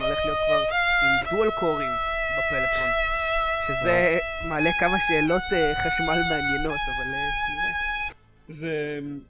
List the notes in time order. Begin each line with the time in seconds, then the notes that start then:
0.00 D#5
0.71 F5
1.24 E5
4.58 G#5
5.27 F#5
6.69 G#5